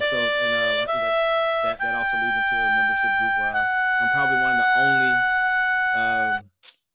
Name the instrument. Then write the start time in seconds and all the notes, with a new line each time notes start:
clarinet
0.00 D5
0.87 E5
1.78 G5
3.52 F#5